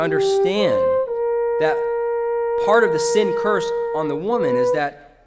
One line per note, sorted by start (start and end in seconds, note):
0.00 0.53 G4
0.55 1.07 C5
1.07 4.26 A#4
4.27 4.80 B4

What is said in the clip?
understand that part of the sin curse on the woman is that